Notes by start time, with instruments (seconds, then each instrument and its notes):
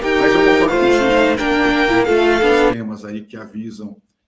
0.00 cello D#4, viola G4, violin A#4 G5
0.67 cello A3, viola F4, violin C5 F5
1.04 viola D#4
1.37 cello A#3, viola D4, violin A#4 G5
1.88 viola E4
2.04 cello A3, viola F4, violin A4 F5
2.41 cello B3, viola D4